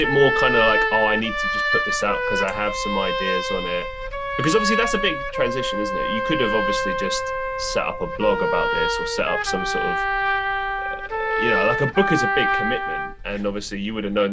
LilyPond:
\new Staff \with { instrumentName = "oboe" } { \time 4/4 \tempo 4 = 146 a'2. d''4~ | d''4 b'4 c''2~ | c''2 cis''2~ | cis''4 c''2.~ |
c''1 | ais'2~ ais'8 gis'8 g'4~ | g'2. a'4~ | a'4 g'2. | }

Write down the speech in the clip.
it more kind of like, oh, I need to just put this out because I have some ideas on it? Because obviously that's a big transition, isn't it? You could have obviously just set up a blog about this or set up some sort of uh, you know, like a book is a big commitment, and obviously you would have known